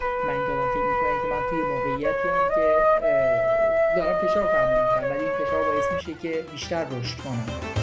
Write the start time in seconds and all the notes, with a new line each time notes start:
0.00 B4
2.02 C#5
2.50 D#5
3.00 E5
4.00 D#5
5.01 C#5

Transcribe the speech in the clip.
من اینکه آدم فکر می‌کنم که من توی موقعیتی هم که دارم فشار تحمل می‌کنم ولی این فشار باعث میشه که بیشتر رشد کنم.